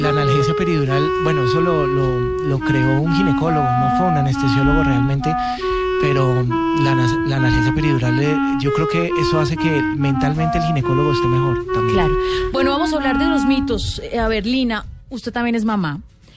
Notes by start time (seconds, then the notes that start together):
0.00 G#4
0.86 F#4
2.58 D#4
3.02 C#4
3.44 B3
4.30 C#4
5.18 B3
5.58 F#4
6.47 E4
7.34 D#4
7.77 E4
8.01 D#4
8.21 C#4
8.63 G#4
9.06 F4
9.53 D#4
9.96 C#4
10.11 C4
10.35 A#3
10.81 F4
11.64 F#4
12.52 F4
12.72 D#4
12.93 C#4